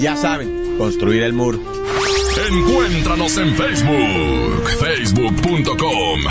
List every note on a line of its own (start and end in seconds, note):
0.00 0.41 D4
0.41 1.64 F4
1.64 2.47 G4
2.50 2.90 F4
2.90 3.71 D#4
3.71 4.12 D4
4.12 4.95 A#3
4.99 6.21 D#4